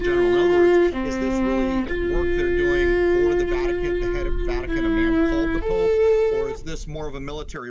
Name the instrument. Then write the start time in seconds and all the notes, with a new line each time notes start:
viola
0.00 F4
0.92 C4
1.87 F4
4.67 E4
5.61 A4